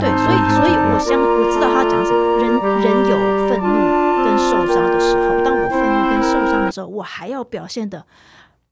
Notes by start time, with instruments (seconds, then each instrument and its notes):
0.00 bassoon C4, clarinet D#4, oboe C5, flute A5
0.53 oboe D5
1.04 bassoon A#3, clarinet F4, flute A#5
1.52 bassoon A3
2.07 bassoon A#3
2.59 bassoon G3, clarinet G4
3.61 bassoon D4, clarinet F4, flute A5
4.15 bassoon C4
4.66 bassoon A#3, flute G5
5.68 bassoon C4, clarinet E4, oboe C5
6.19 oboe A#4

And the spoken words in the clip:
对，所以所以我相我知道他要讲什么。人人有愤怒跟受伤的时候，当我愤怒跟受伤的时候，我还要表现的